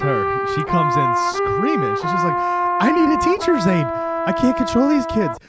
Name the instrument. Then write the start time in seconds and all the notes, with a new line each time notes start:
trombone
0.00 G4
0.67 F4
1.34 G4
2.02 F4
3.40 E4